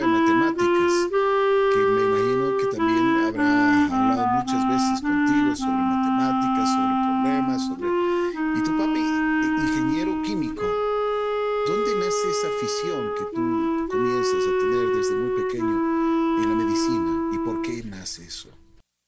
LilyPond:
\new Staff \with { instrumentName = "clarinet" } { \time 4/4 \tempo 4 = 108 e'4 f'4 g'2~ | g'4 e'4 d'4 c'8 b8 | c'4 d'4 c'2~ | c'2 f'4 dis'4~ |
dis'2. gis'4~ | gis'1 | e'4 fis'2. | e'1 | }